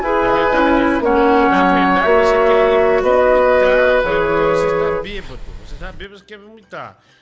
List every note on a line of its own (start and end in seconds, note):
0.00 0.52 E4
0.00 0.52 G#4
0.00 1.03 B4
0.00 1.00 G#5
0.52 1.00 C#4
0.52 1.02 E4
1.00 1.50 A#3
1.00 2.02 C#4
1.00 3.03 C#5
1.00 2.01 F#5
1.51 2.01 F#3
2.01 3.02 A#3
2.01 4.03 F#4
2.01 3.01 E5
3.02 4.02 B3
3.02 5.03 B4
3.02 4.02 D#5
4.03 5.03 E3
4.03 5.04 G#4
4.03 5.04 C#5